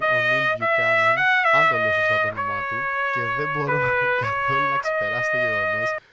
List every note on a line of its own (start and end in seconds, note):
0.00 0.59 D#5
0.60 1.17 E5
1.17 1.44 F#5
1.44 1.73 E5
1.73 2.31 D#5
2.36 3.67 C#5
3.67 4.23 B4
4.23 4.81 C#5
4.83 5.98 D#5